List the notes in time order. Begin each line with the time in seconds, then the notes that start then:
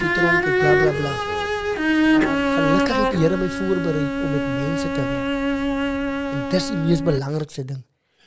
0.00 F4
0.43 F#4
0.87 G#4
1.77 D#4
2.24 C#4
2.89 C4
3.15 C#4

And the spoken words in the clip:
die tronk uit bla bla bla. Uh, uh, uh. Maar gelukkig het die Here my voorberei om met mense te werk. En dis die mees belangrikste ding.